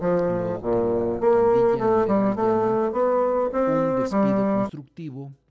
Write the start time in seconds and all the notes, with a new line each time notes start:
0.00 F3
0.61 A#2
1.20 A#3
1.78 A3
2.07 G3
2.35 A3
2.92 B3
3.52 C4
4.10 G3